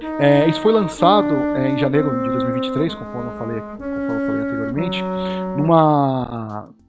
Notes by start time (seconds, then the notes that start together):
0.00 D#4
0.98 D4
1.91 C4
2.86 G#3
3.78 C#4
4.75 F#3